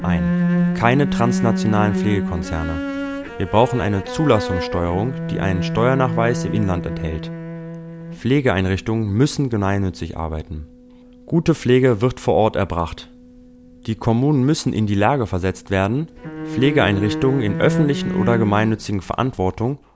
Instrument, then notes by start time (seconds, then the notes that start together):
cello
0.00 F3
0.83 F#3
2.43 C#4
3.26 A#3
4.05 B3
4.92 E3
8.13 B3
16.24 D#3
17.45 E3
17.86 F#3